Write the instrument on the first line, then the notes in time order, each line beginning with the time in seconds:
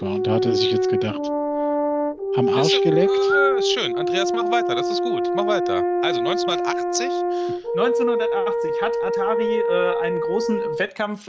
horn
0.00 F#4
1.08 D4
2.18 G4
3.81 F4
7.64 A#4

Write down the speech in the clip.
war. Und da hat er sich jetzt gedacht, am Arsch ist, geleckt. Äh, ist schön. Andreas, mach weiter. Das ist gut. Mach weiter. Also 1980. 1980 hat Atari äh, einen großen Wettkampf